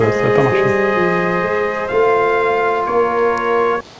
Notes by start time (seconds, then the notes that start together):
0.00 G#3 G#4 C5 D#5
0.49 G3
0.95 F3
1.42 G#3
1.88 A3 F4 F5
2.85 A#3 A#4 C#5